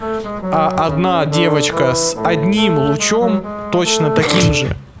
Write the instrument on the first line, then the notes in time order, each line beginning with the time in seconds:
bassoon
0.00 A3
0.23 G#3
0.41 F#3
0.86 C#3
1.30 D3
1.70 E3
2.14 A2
2.55 A3
2.98 G#3
3.20 F#3
3.43 G#3
3.83 A3
4.24 D3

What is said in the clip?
а одна девочка с одним лучом, точно таким же,